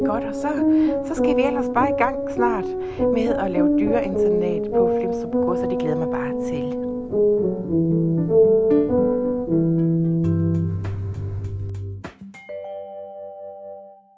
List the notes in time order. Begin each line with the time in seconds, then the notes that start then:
0.00 C#4
0.57 D#4
0.86 C#4
1.17 B3
1.80 C#4
2.36 F#4
2.99 B3
3.25 C#4
3.55 D4
3.86 C#4
4.12 G#3
4.72 A#3
5.31 B3
7.11 G#3
7.41 F#3
7.68 E3
8.28 A3
8.88 B3
9.47 E3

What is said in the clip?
godt, og så, så skal vi ellers bare i gang snart med at lave dyreinternat på Flimstrup Gods, så det glæder mig bare til.